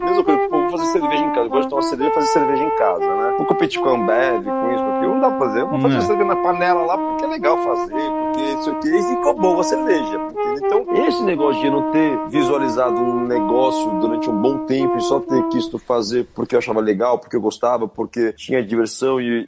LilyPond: \new Staff \with { instrumentName = "saxophone" } { \time 4/4 \tempo 4 = 122 f'8 g'8 f'8 e'8 d'4 c'8 e'8 | a'2 g'4. f'8~ | f'4 c'2. | f'2 dis'4 f'4 |
dis'2 f'4 dis'4~ | dis'4 gis'8 g'8 f'4 dis'4~ | dis'4 f'8 dis'8 f'4 dis'4~ | dis'2 f'4 e'4 | }